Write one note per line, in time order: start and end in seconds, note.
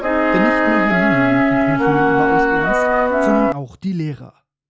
0.00 0.88 C4
0.00 0.90 D#4
0.00 1.78 G#4
0.00 0.88 D#5
0.88 1.77 C#4
0.88 2.66 C#4
0.88 1.77 E5
1.78 2.66 A#3
1.78 3.52 F#4
1.78 2.64 F#5
2.64 3.52 B3
2.64 3.10 B3
2.64 3.08 D#5
3.10 3.52 C#4
3.10 3.52 E5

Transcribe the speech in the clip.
Denn nicht nur Hermine nimmt die Prüfungen überaus ernst, sondern auch die Lehrer.